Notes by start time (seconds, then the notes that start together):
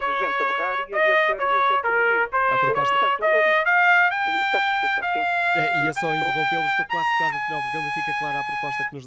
0.00 C#5
0.92 D#5
1.38 C#5
1.83 A#4
2.32 C5
2.74 C#5
3.21 D#5
3.65 F5
4.10 G5
5.02 F5
5.95 G5
6.89 A#5
7.32 G#5